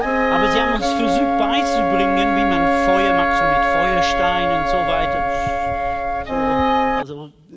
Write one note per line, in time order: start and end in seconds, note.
0.00 0.77 C4
0.00 7.02 G#4
0.00 0.78 D#5
0.00 0.78 G#5
0.77 6.23 C#4
0.77 6.25 C#5
0.77 6.25 F5
6.25 7.03 C4
6.25 7.03 D#5
6.25 7.03 G#5